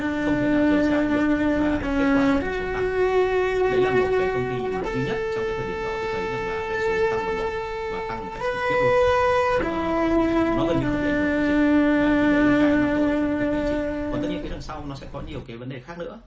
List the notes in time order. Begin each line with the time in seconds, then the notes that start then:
0.00 D4
1.82 C#4
2.41 F#4
4.84 A4
8.40 B4
9.62 E4
10.82 D4